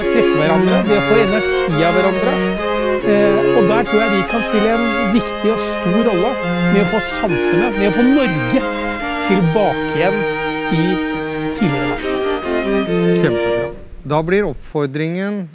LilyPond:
<<
  \new Staff \with { instrumentName = "violin" } { \time 4/4 \tempo 4 = 140 cis''4. dis''8 f''4 fis''4 | f''4 dis''2 cis''4~ | cis''4 f''4 gis''8 fis''8 f''4 | dis''2. f''4~ |
f''4 gis''4 g''2 | f''2 g''2~ | g''2. f''4 | dis''2. d''4 | }
  \new Staff \with { instrumentName = "violin" } { \time 4/4 gis'4 ais'8 c''8 cis''4. c''8 | cis''2 c''4 gis'4~ | gis'4 cis''4 dis''4 cis''4 | c''1~ |
c''4 ais'2 c''4~ | c''4 ais'2.~ | ais'2.~ ais'8 gis'8 | g'4 f'8 g'8 a'4 ais'4 | }
  \new Staff \with { instrumentName = "viola" } { \time 4/4 f'4 fis'4 gis'4 fis'4 | gis'4 ais'4 gis'8 fis'8 f'4~ | f'4 gis'2.~ | gis'1~ |
gis'8 g'8 f'4 dis'2~ | dis'4 d'4 dis'2~ | dis'2. d'4 | dis'8 d'8 c'4 f'2 | }
  \new Staff \with { instrumentName = "cello" } { \time 4/4 cis'4 fis4 cis4 ais4 | gis4 fis4 gis4 cis4~ | cis4 cis'4 c'4 cis'4 | gis2. f4 |
f'8 dis'8 d'4 dis'8 d'8 c'8 ais8 | gis4 ais4 dis2~ | dis4 dis'4 dis4 ais4 | c'8 ais8 a8 g8 f4 ais4 | }
>>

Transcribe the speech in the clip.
å treffe hverandre, det å få energi av hverandre. Eh, og der tror jeg vi kan spille en viktig og stor rolle med å få samfunnet, med å få Norge tilbake igjen i tidligere marsjfart. Kjempebra. Da blir oppfordringen